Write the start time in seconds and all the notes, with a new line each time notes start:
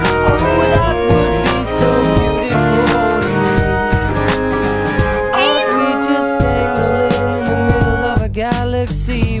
0.00 D#4 F#4 A#4
0.40 G#4 C5
0.80 A#3 F4 A#4 C#5
1.63 C4 D#4 G#4 D#5
2.47 D4 F4 A#4 F5
3.27 D#4 F#5
4.11 C4 G#4 G#5
4.91 G#3 G#4 C5
5.75 C#4 C#5 F5
6.60 B3
7.38 A#3 C#4 F#5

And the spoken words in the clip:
oh, that would be so beautiful to me. Aren't we just dangling in the middle of a galaxy?